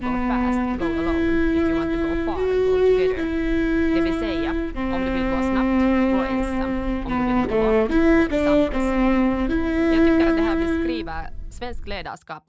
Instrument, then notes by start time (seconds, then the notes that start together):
viola
0.00 B3
0.80 E4
2.35 F#4
3.16 E4
4.74 C4
7.08 B3
7.50 A3
7.89 E4
8.30 D4
8.72 C4
9.48 E4